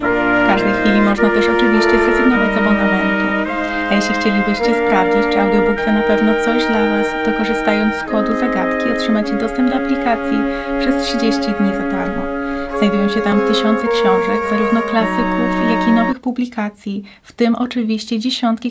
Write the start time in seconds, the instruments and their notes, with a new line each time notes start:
0.00 bassoon A#2, viola D4, trumpet F4 A#4
0.56 viola D#4, trumpet C5
1.16 bassoon A#3, viola F4, trumpet A#4 D5
1.71 bassoon A3
2.30 bassoon G3, viola D#4, trumpet D#5
3.44 bassoon G#3, trumpet C5 F5
4.57 bassoon A#3, viola D4, trumpet A#4
5.76 bassoon D#3, viola D#4, trumpet G5
8.06 bassoon C4, trumpet G#4 D#5
9.20 bassoon C#4, viola C#4, trumpet F5
12.69 viola G#4, trumpet C#5
13.28 bassoon C4
13.84 bassoon A#3, viola A#4
14.42 bassoon G#3
14.98 bassoon F#3, viola D#4, trumpet A#5